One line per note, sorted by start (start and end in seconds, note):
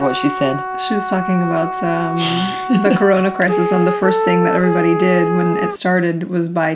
0.00 3.46 F#4
3.48 4.02 G#4
4.02 4.59 A4
4.62 5.76 G#4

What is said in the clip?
what she said. She was talking about um, the corona crisis, and the first thing that everybody did when it started was buy